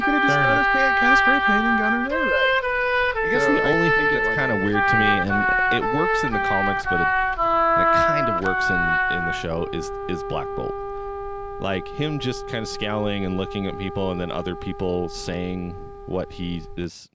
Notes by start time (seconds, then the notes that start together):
0.00 G4
2.10 C5
2.62 B4
3.14 A4
4.72 G4
5.28 F#4
5.80 A4
6.31 G4
6.84 F#4
7.36 E4
8.43 F#4
9.48 G4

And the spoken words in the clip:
could have just Fair got enough. a can, can of spray paint and gotten her hair right. I guess So the only thing that's kind of weird to me, and it works in the comics, but it and it kind of works in in the show is is Black Bolt. Like him just kind of scowling and looking at people, and then other people saying what he is